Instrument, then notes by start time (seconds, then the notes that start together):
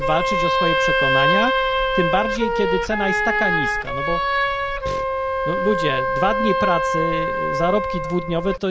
oboe
0.00 C5
2.38 A#4
2.89 G#4
3.86 C#5
4.81 C5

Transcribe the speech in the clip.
walczyć o swoje przekonania, tym bardziej, kiedy cena jest taka niska, no bo pff, no ludzie, dwa dni pracy, zarobki dwudniowe to